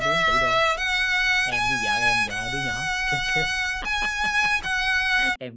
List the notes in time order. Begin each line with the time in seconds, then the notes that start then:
0.00 E5
0.77 F#5
1.51 G#5
2.30 F#5
3.84 G#5
4.63 F#5